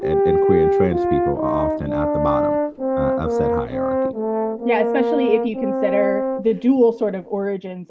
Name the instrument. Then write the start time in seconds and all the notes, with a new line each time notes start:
horn
0.00 G4
0.90 F4
1.34 D#4
1.81 D4
2.77 C4
3.21 A#3
3.70 C4
4.12 A3
4.58 A#3
5.53 C4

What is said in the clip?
and, and queer and trans people are often at the bottom uh, of said hierarchy. Yeah, especially if you consider the dual sort of origins